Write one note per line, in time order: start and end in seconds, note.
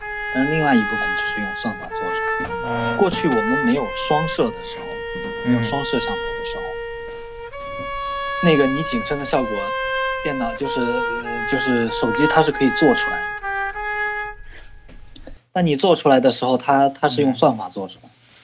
0.00 1.88 G#4
1.90 2.48 A4
2.48 3.11 A#4
3.12 3.74 A4
3.74 4.37 C5
4.38 7.50 A#4
7.51 9.34 C#5
9.34 10.59 C5
10.61 11.24 A#4
11.24 11.86 G#4
11.87 12.49 A#4
12.51 13.41 G#4
13.41 13.72 G4
13.74 14.36 G#4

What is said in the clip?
但是另外一部分就是用算法做成。过去我们没有双摄的时候，没有双摄像头的时候，那个你景深的效果，电脑就是呃就是手机它是可以做出来的。那你做出来的时候，它它是用算法做出来，